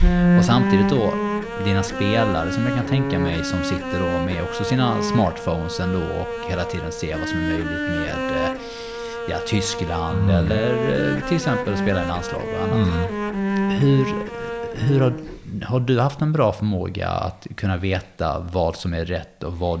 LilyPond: \new Staff \with { instrumentName = "cello" } { \time 4/4 \tempo 4 = 126 f4 g4 gis4 ais4 | c'4 cis'4 cis4 cis'4 | c'4 ais4 gis4 ais4~ | ais2. dis'4 |
d'4 c'4 ais2~ | ais2 a4 d'8 c'8 | b8 g8 c'8 ais8 a4 ais8 gis8 | g4 gis4 ais4 dis4 | }